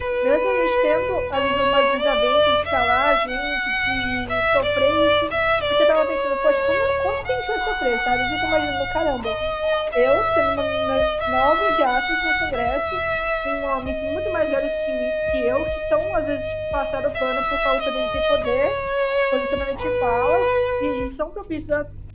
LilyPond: \new Staff \with { instrumentName = "violin" } { \time 4/4 \tempo 4 = 91 b'2 cis''4 d''4 | e''4 fis''4. e''8 d''4 | e''8 d''8 cis''2 fis''4~ | fis''2 dis''4 e''4 |
dis''4 e''4 fis''4 e''4~ | e''4 dis''2.~ | dis''2 e''4 dis''4 | cis''2 b'2 | }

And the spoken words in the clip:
mesmo a gente tendo, às vezes, umas desavenças de calar a gente, de sofrer isso. Porque eu tava pensando, poxa, como, como que a gente vai sofrer, sabe? Eu fico imaginando, caramba, eu, sendo uma menina nova, de aspas, no congresso, com homens muito mais velhos que, mim, que eu, que são, às vezes, tipo, passado pano por causa dele ter poder, posicionamento de fala, e são propícios a